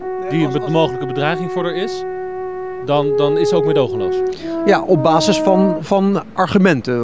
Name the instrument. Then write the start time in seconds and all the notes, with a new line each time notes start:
horn
0.00 F#4
2.92 G#4
3.86 F#4
4.39 E4
4.84 D#4